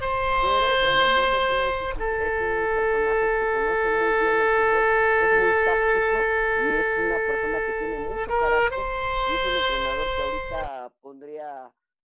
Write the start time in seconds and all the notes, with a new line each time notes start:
0.00 C5
1.99 A4
8.28 A#4
8.70 C5